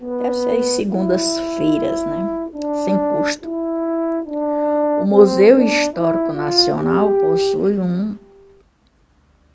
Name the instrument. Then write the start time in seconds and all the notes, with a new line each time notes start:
horn
0.00 B3
0.88 E4
2.53 D4
3.42 E4
4.25 D4
5.08 C4
5.51 D4
5.93 E4
6.34 F4
6.77 G4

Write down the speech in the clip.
Deve ser as segundas-feiras, né? Sem custo. O Museu Histórico Nacional possui um